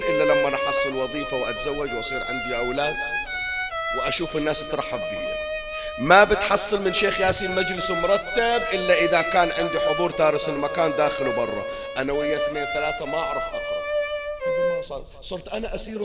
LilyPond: \new Staff \with { instrumentName = "violin" } { \time 4/4 \tempo 4 = 129 c''4 cis''4 dis''2 | f''2 gis''4 fis''4 | e''4 dis''2.~ | dis''2~ dis''8. e''4 fis''16~ |
fis''8. e''4 fis''8 e''8 d''4 e''16~ | e''16 d''4. cis''2~ cis''16~ | cis''2 d''4 f''4 | e''4 d''2 c''4 | }